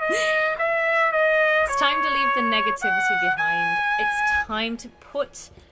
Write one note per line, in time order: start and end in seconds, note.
0.00 0.56 D#5
0.58 1.12 E5
1.12 1.67 D#5
1.67 2.79 C#5
2.81 3.36 F#5
3.36 4.47 G#5